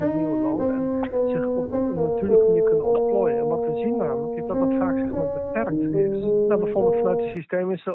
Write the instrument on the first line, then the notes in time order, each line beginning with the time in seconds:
tuba
0.00 D#4
0.58 C4
1.11 B3
1.71 C4
1.96 A#3
2.28 A3
2.82 A#3
4.52 C4
5.11 C#4
5.68 D#3
5.93 G3
6.21 G#3
6.79 A#3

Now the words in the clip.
het nieuwe land en zich op een natuurlijke manier kunnen ontplooien. En wat we zien namelijk is dat dat vaak zeg maar beperkt is. Nou, bijvoorbeeld vanuit de systemische